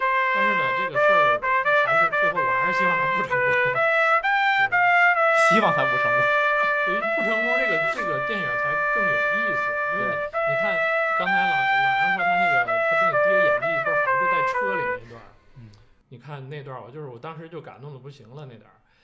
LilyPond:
\new Staff \with { instrumentName = "trumpet" } { \time 4/4 \tempo 4 = 128 c''2 d''4 c''8 d''8 | e''8 d''8 c''2 b'4 | e''4 g''4 f''4 e''4 | d''2. e''4~ |
e''4 d''2.~ | d''2 e''2 | g''2 f''4 e''4 | d''4 e''8 d''8 c''4 b'4 | }